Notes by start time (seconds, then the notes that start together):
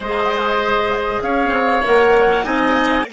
0.00 G#3 G#4 C5 D#5
1.22 C#4 C#5 F5
1.51 C4
1.84 A#3 A#4 F#5
2.44 C4 D#4 D#5 G#5